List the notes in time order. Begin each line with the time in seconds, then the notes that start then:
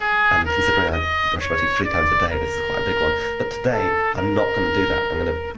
0.00 G#4
0.45 A#4
0.93 D#5
1.39 C#5
1.84 D5
2.30 A#4
3.71 A4
4.16 A#4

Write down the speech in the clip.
And considering I brush my teeth three times a day, this is quite a big one. But today, I'm not going to do that. I'm going to